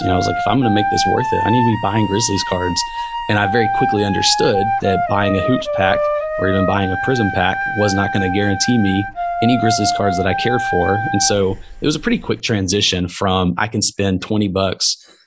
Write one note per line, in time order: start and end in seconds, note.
0.00 0.56 F5
0.61 1.16 G5
1.16 1.71 A5
1.71 3.39 A#5
3.42 3.95 G5
3.95 4.51 G#5
4.52 4.80 G5
4.83 5.06 F5
5.06 5.63 D#5
5.64 6.19 D5
6.19 6.74 D#5
6.74 9.13 G5
9.14 10.26 F5
10.26 11.38 G5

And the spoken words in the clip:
You know, I was like, if I'm going to make this worth it, I need to be buying Grizzlies cards. And I very quickly understood that buying a hoops pack or even buying a prism pack was not going to guarantee me any Grizzlies cards that I cared for. And so it was a pretty quick transition from I can spend 20 bucks